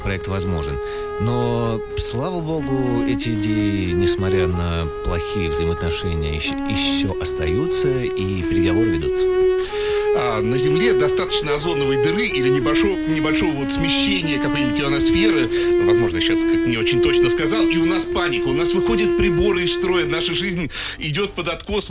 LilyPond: \new Staff \with { instrumentName = "viola" } { \time 4/4 \tempo 4 = 93 gis'1 | cis'4 dis'4 f'8 fis'8 gis'4~ | gis'2 cis'4 fis'4~ | fis'4 e'4 fis'4 gis'4 |
fis'4. gis'16 a'16 gis'4 fis'8 e'8 | dis'4 cis'4 d'4 e'4 | f'4 e'4 f'4 e'4 | f'1 | }